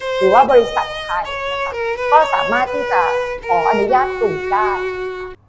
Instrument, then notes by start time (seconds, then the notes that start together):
violin
0.00 C5
0.49 D#5
1.24 C#5
1.72 A#4
1.96 B4
2.20 C#5
2.65 B4
3.42 A#4
3.88 F#4